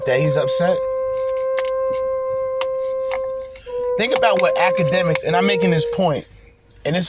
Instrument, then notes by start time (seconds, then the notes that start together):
horn
0.00 C5
3.66 B4
4.04 C5
5.24 A#4